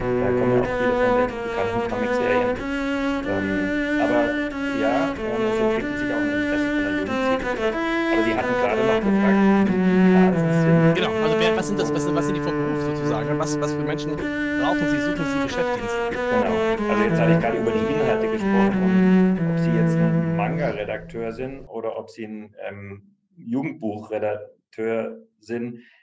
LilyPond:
\new Staff \with { instrumentName = "cello" } { \time 4/4 \tempo 4 = 93 b,4 b4 ais4 b4 | cis'4 d'2 cis'4 | a4 d'2 c'8 b16 a16 | e'4 b8 a8 g4 fis4 |
e4 a4 d2~ | d2 d'4. cis'8 | b8 ais8 b8 a8 gis8 e8 a4~ | a8 g8 fis4 e2 | }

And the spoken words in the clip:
Daher kommen ja auch viele von den bekannten Comicserien. Ähm, aber ja, ähm, es entwickelt sich auch ein Interesse von einer jungen Zielgruppe. Aber Sie hatten gerade noch gefragt, wie die Carlsens sind. Genau, also wer, was sind das, was sind, was sind die vom Beruf sozusagen? Was, was für Menschen brauchen Sie, suchen Sie, beschäftigen Sie? Genau. Also jetzt hatte ich gerade über die Inhalte gesprochen und ob Sie jetzt ein Manga-Redakteur sind oder ob Sie ein ähm, Jugendbuchredakteur sind,